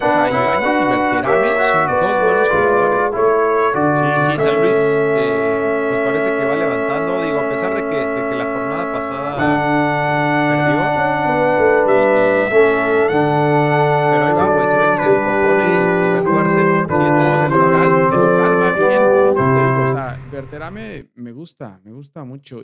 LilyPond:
<<
  \new Staff \with { instrumentName = "trumpet" } { \time 4/4 \tempo 4 = 96 fis''2 e''4 d''4~ | d''4 cis''4 d''4 e''4~ | e''1~ | e''2. fis''4~ |
fis''2. e''4~ | e''4 fis''2 d''4 | b'2 c''4 b'4 | c''4 d''2 c''4 | }
  \new Staff \with { instrumentName = "horn" } { \time 4/4 b'2 cis''4 b'4~ | b'4 a'2.~ | a'1~ | a'1~ |
a'2 b'2 | a'1 | g'2. f'4 | g'4 a'4 g'2 | }
  \new Staff \with { instrumentName = "trombone" } { \time 4/4 d'8 e'8 fis'4 g'8 fis'4. | f'4 e'4 fis'4 cis'4~ | cis'1~ | cis'2. d'4~ |
d'1 | cis'4 d'2.~ | d'2 g4 d'4 | c'2 b4 e'4 | }
  \new Staff \with { instrumentName = "tuba" } { \time 4/4 b8 cis'8 d'4 ais4 b8 a8 | gis4 a4 d4 a4~ | a1~ | a2. d4~ |
d4 d'8 cis'8 b8 a8 g4 | a4 d2 fis4 | g4 f4 e4 d4 | e4 f4 g4 c4 | }
>>